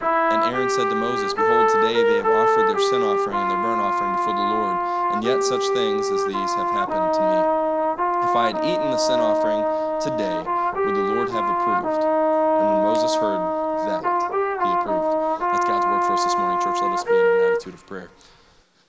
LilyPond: \new Staff \with { instrumentName = "trombone" } { \time 4/4 \tempo 4 = 109 e'4 g'4. a'4 ais'8 | a'4 g'4 f'2~ | f'4. g'2 f'8~ | f'8 dis'2 f'4 dis'8~ |
dis'2. f'8 g'8~ | g'8 f'4 dis'2~ dis'8~ | dis'4. f'8 g'8 f'8 dis'4 | f'2. ais'4 | }